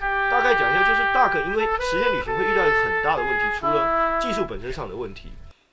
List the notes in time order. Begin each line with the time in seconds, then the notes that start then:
0.00 G4
1.58 A4
1.78 B4
2.26 A4
3.16 G#4
3.61 E4